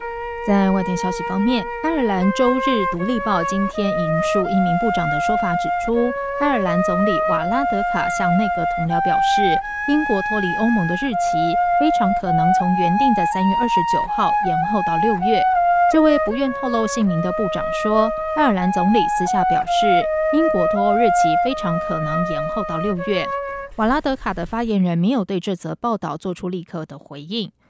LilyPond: \new Staff \with { instrumentName = "flute" } { \time 4/4 \tempo 4 = 81 ais'2. c''4 | cis''4 dis''4 f''2 | cis''4 dis''4 f''2 | g''4 gis''2 f''4~ |
f''8 fis''8 gis''4 ais''4 gis''8 fis''16 gis''16~ | gis''8 fis''8 f''8 dis''8 cis''4 dis''4~ | dis''4 gis''4 fis''8 f''8 dis''4 | f''4 dis''2 cis''4 | }